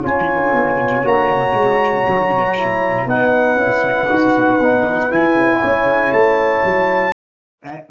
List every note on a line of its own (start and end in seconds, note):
0.00 0.52 C#4
0.00 1.04 F4
0.00 3.05 C#5
0.00 1.06 G#5
0.52 1.03 B3
1.04 1.53 A#3
1.04 2.56 F#4
1.04 3.08 A#5
1.53 2.04 G#3
2.07 3.05 F#3
2.57 3.08 E4
3.05 3.55 B3
3.05 3.57 D#4
3.05 5.60 B4
3.05 5.11 F#5
3.55 4.06 C#4
3.55 4.08 E4
4.08 4.60 D#4
4.08 4.59 F#4
4.60 5.10 B3
4.60 5.10 D#4
5.10 5.61 E4
5.10 7.12 E4
5.10 6.12 G#5
5.60 6.11 C#4
5.60 7.12 C#5
6.11 6.62 A3
6.11 7.12 A5
6.63 7.12 F#3